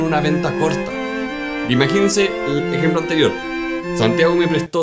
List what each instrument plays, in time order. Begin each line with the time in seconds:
0.00 cello F3, viola F4, violin C5 G#5
0.46 cello G3
0.87 cello A3, viola C4, violin G5
1.30 cello A#3, viola D4
1.71 cello C4, viola E4, violin G4 E5
2.13 cello A3, viola F4, violin C5 F5
2.56 cello F3, violin A4
2.97 cello C4, violin A#4 G5
3.39 viola E4, violin C5
3.82 cello F3, viola F4, violin A5
4.29 viola E4